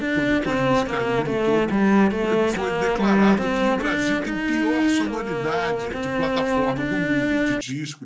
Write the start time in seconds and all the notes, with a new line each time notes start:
0.00 D4
0.45 C4
0.86 A#3
1.26 A3
1.70 G3
2.11 A3
2.57 A#3
2.98 G3
3.38 C4
3.81 D4
4.25 D#4
5.06 A#3
5.93 C4
6.76 D4